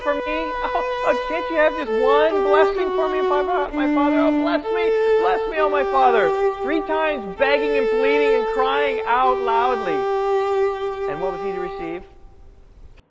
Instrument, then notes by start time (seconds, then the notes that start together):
violin
0.00 B4
1.85 A4
2.30 G4
2.75 F#4
3.70 D4
4.62 A4
5.53 G4
7.36 A4
9.21 G4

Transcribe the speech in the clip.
for me? Oh, oh, can't you have just one blessing for me, my Father? Oh, bless me, bless me, oh my Father. Three times begging and pleading and crying out loudly. And what was he to receive?